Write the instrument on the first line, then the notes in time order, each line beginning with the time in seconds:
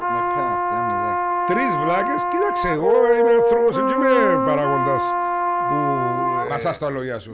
trombone
0.00 F4
2.79 A#3
3.70 C4
4.62 F4